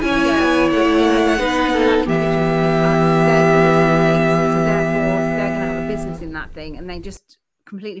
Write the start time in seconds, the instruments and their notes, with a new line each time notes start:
0.00 cello C#4, viola E4, violin C#5 G#5
0.38 cello B3
0.71 cello A3, violin F#5
1.38 cello B3, viola D#4, violin B4
1.73 violin A4
2.06 cello E3, viola B3, violin G4 E5